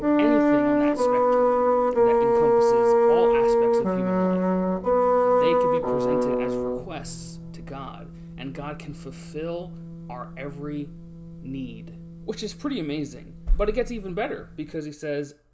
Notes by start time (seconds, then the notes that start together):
0.00 D4
0.96 B3
1.94 A#3
3.83 F#3
4.83 B3
5.82 B2
6.77 E3